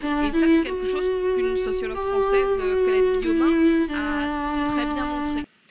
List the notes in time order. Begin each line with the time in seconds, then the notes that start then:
0.01 D4
0.33 E4
0.66 F#4
1.94 G4
2.58 F#4
3.23 E4
3.88 D4